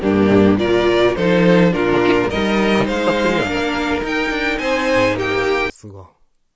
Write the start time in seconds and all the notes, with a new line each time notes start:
0.00 G2 A#3 D4 G4
0.58 A#2 F4 A#4 D5
1.15 F3 D#4 A4 C5
1.71 A#2 D4 F4 A#4
2.28 G3 D#4 A#4 D#5
2.85 G#3 C5 F5
3.43 A#3 D4 A#4
4.01 D#4 G5
4.30 D4
4.58 C4 C5 G#5
5.11 A#3 G4
5.19 G5